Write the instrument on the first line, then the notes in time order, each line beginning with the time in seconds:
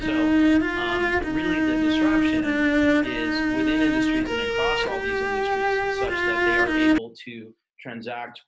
cello
0.00 D#4
0.60 F4
1.23 D#4
2.43 D4
3.04 D#4
4.25 A#4
4.87 G4
6.08 F4
6.67 D#4